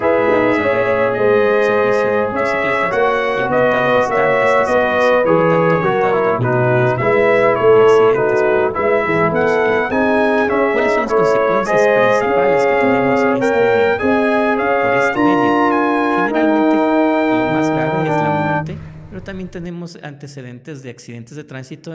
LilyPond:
<<
  \new Staff \with { instrumentName = "trumpet" } { \time 4/4 \tempo 4 = 103 e''2 dis''2 | e''4 fis''4 dis''4 e''4 | dis''4 cis''2 b'4 | e''4 cis''4 b'4 e''4 |
fis''4 gis''4 e''4 cis''4 | dis''4 f''2 g''4 | gis''4 f''4 ais''4 gis''4 | g''1 | }
  \new Staff \with { instrumentName = "horn" } { \time 4/4 b'4 cis''4 c''2 | cis''2 b'4 cis''4 | b'2 ais'4 fis'4 | b'4 a'4 fis'4 b'8 gis'8 |
a'4 gis'2 cis''4 | c''4 cis''2. | dis''4 cis''4 ais'2~ | ais'1 | }
  \new Staff \with { instrumentName = "trombone" } { \time 4/4 gis'1~ | gis'4 fis'2.~ | fis'4 gis'4 fis'8 e'8 dis'4 | e'2 dis'4 e'4~ |
e'4 dis'4 cis'8 dis'8 e'4 | gis'2. ais'4 | gis'2 f'2 | dis'2. d'4 | }
  \new Staff \with { instrumentName = "tuba" } { \time 4/4 e'8 dis'8 cis'4 gis2 | cis'4 ais4 b4 ais4 | b4 e4 fis4 b,4 | gis4 a2 gis8 e8 |
b4 c'4 cis'4 a4 | gis4 cis'4 c'4~ c'16 ais8. | c'4 cis'4 d'2 | dis'2 dis2 | }
>>